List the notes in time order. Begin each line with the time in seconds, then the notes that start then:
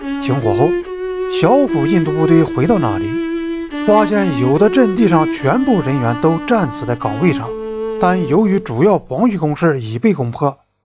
0.00 C#4
0.41 F4
0.85 F#4
1.67 E4
2.04 F#4
2.46 E4
3.71 D4
4.11 C#4
4.56 F#4
4.98 E4
5.37 D4
7.00 C#4
7.43 A3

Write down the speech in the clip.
停火后，小股印度部队回到那里。发现有的阵地上全部人员都战死在岗位上，但由于主要防御工事已被攻破，